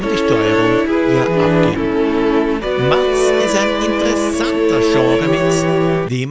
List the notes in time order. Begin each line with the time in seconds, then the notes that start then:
0.00 C#4 E4 A4 C#5
0.43 D4
0.86 E4 G#4 B4
1.27 E3
1.34 D4
1.73 A3 C#4 E4 A4
2.60 B3 F#4 B4 D5
3.05 A3
3.45 G#3 E4
4.32 A3 C#5
4.38 A4
5.19 E3 G4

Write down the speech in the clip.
man die Steuerung ja abgeben. Mats ist ein interessanter Genremix, den